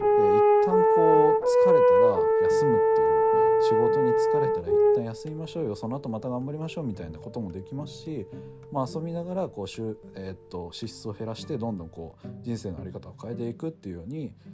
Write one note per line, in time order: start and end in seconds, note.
0.00 0.69 G#4
0.69 1.41 A4
1.43 2.14 B4
2.14 4.64 A4
4.66 5.01 G#4
5.01 12.12 A4